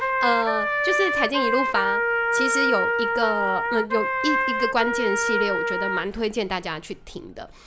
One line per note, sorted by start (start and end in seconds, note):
0.00 0.43 C5
0.45 1.32 D5
1.34 1.73 C5
1.73 3.89 A#4
3.89 4.76 C5
4.77 6.07 A#4